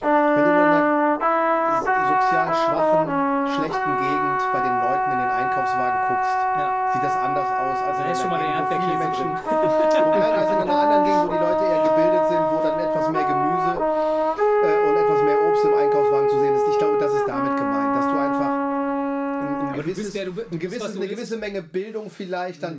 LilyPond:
\new Staff \with { instrumentName = "trombone" } { \time 4/4 \tempo 4 = 97 d'2 e'4 fis'4 | e'8 dis'8 cis'4 fis'2~ | fis'1~ | fis'2.~ fis'16 dis'8.~ |
dis'4~ dis'16 d'4 dis'4.~ dis'16~ | dis'4~ dis'16 fis'4 dis'4 gis'8.~ | gis'1 | cis'1 | }